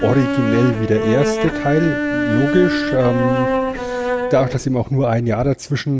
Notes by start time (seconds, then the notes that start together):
0.00 C#4
0.74 A3
1.49 D4
3.00 C4
3.76 B3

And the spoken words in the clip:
originell wie der erste Teil, logisch. Ähm, dadurch, dass ihm auch nur ein Jahr dazwischen